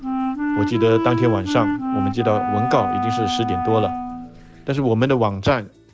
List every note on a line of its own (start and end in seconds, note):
0.00 0.35 C4
0.35 0.70 D4
0.70 1.42 E4
1.42 1.77 D4
1.77 2.13 C4
2.14 4.31 B3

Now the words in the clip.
我记得当天晚上我们接到文告已经是十点多了，但是我们的网站。